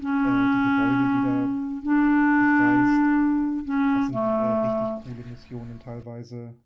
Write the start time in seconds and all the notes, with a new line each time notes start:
0.00 C#4
1.82 D4
3.64 C#4
4.10 A3